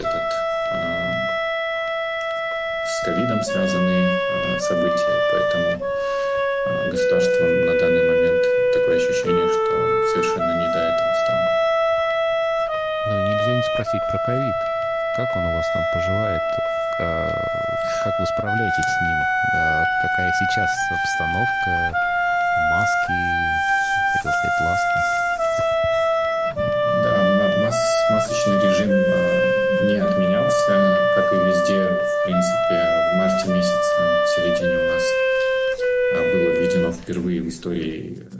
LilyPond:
\new Staff \with { instrumentName = "clarinet" } { \time 4/4 \tempo 4 = 52 e''2. cis''4 | d''4 cis''4 b'2 | a'4 e''2 dis''4 | e''1 |
fis''2 g''4 f''4 | g''4 f''4 e''4 d''4 | e''8 d''8 c''4 d''2 | e''4 d''4 c''4 b'4 | }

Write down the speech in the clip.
этот э, с ковидом связанные э, события, поэтому э, государство на данный момент такое ощущение, что совершенно не до этого стало. Ну, нельзя не спросить про ковид. Как он у вас там поживает? Как вы справляетесь с ним? Какая сейчас обстановка? Маски, хотел сказать, ласты? Да, масс, масочный режим а, не отменялся, как и везде, в принципе, в марте месяце, в середине у нас было введено впервые в истории